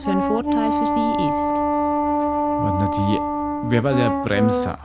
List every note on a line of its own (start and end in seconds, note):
0.00 0.40 C#4
0.40 3.83 D4
3.83 4.26 C#4
4.29 4.72 B3